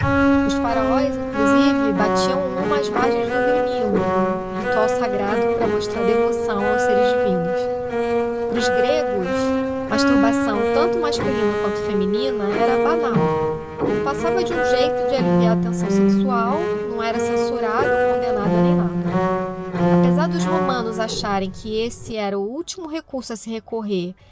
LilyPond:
\new Staff \with { instrumentName = "double bass" } { \time 4/4 \tempo 4 = 91 cis'4 c'4 cis'4 fis4 | gis8 ais8 b4 fis4 b4 | ais8 gis8 ais4 b2 | ais4 b4 c'4 cis'4 |
ais4 gis2 ais4 | dis4 gis8 ais8 b4 f4 | g4 gis4 ais4 b4 | f4 fis4 f4 fis4 | }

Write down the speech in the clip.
Os faraós, inclusive, batiam uma às margens do rio Nilo, num ritual sagrado para mostrar devoção aos seres divinos. Para os gregos, masturbação, tanto masculina quanto feminina, era banal não passava de um jeito de aliviar a tensão sexual, não era censurada ou condenada nem nada. Apesar dos romanos acharem que esse era o último recurso a se recorrer